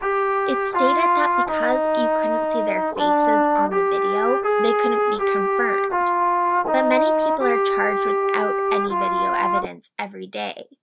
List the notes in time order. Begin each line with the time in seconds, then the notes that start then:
0.01 G4
0.74 F4
1.47 D#4
2.98 D4
3.71 G4
4.43 G#4
5.18 G4
5.91 F4
6.67 D#4
7.40 G4
8.89 F4